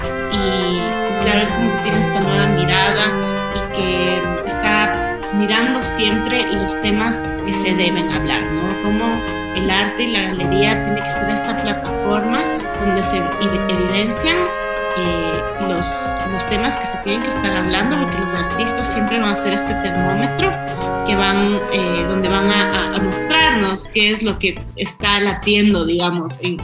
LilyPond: <<
  \new Staff \with { instrumentName = "flute" } { \time 4/4 \tempo 4 = 81 e''4 f''4 g''4 f''4 | d''4 dis''4 f''4 g''4~ | g''2 ais''4 gis''4~ | gis''2 f''2 |
fis''4 f''4 dis''2~ | dis''4 f''4 fis''4 gis''4~ | gis''4 fis''4 f''2 | fis''4 dis''2 b'4 | }
  \new Staff \with { instrumentName = "oboe" } { \time 4/4 c''1 | b'4 c''4 ais'2~ | ais'2. c''4~ | c''2 gis'2 |
ais'8 c''8 cis''2 c''4~ | c''4 cis''2 c''4 | cis''2 gis'2 | ais'4 b'4 ais'4 gis'4 | }
  \new Staff \with { instrumentName = "cello" } { \time 4/4 g'4 a'4 g'4 a'4 | g'2 f'4 dis'4~ | dis'1~ | dis'2 cis'2~ |
cis'8 dis'8 f'8 cis'8 ais'4 gis'4~ | gis'2 ais'4 dis'4 | f'4 cis'2.~ | cis'4 b8 cis'8 dis'2 | }
  \new Staff \with { instrumentName = "double bass" } { \time 4/4 c'8 b8 a8 g8 f8 e8 d4 | g4 c'4 d'4 dis'4~ | dis'2 g4 gis4~ | gis2 cis4 cis'8 c'8 |
ais4 gis4 g4 gis4~ | gis4 cis'8 c'8 ais4 c'4 | f4 ais8 c'8 cis'4 cis4 | fis4 gis4 g4 gis4 | }
>>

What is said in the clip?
y, y claro, él como que tiene esta nueva mirada y que está mirando siempre los temas que se deben hablar, ¿no? Como el arte y la galería tiene que ser esta plataforma donde se evidencian eh, los, los temas que se tienen que estar hablando, porque los artistas siempre van a ser este termómetro que van, eh, donde van a, mostrarnos qué es lo que está latiendo, digamos, en,